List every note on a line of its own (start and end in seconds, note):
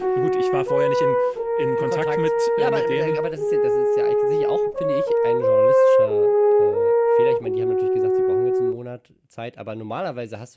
0.00 0.66 F#4
0.66 1.34 B4
1.35 3.36 A#4
3.36 4.71 G#4
4.74 5.07 C#5
5.07 5.40 A#4
5.40 6.07 C5
6.07 6.72 G#4
6.72 7.40 A#4
7.42 8.77 F#4